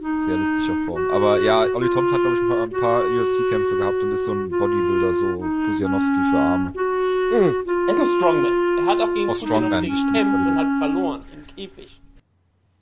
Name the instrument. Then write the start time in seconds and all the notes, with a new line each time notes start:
clarinet
0.00 D#4
0.92 F#4
1.77 F4
2.70 F#4
4.49 F4
5.37 D#4
5.80 C#4
6.74 F#4
7.64 F4
9.40 D#4
9.84 C#4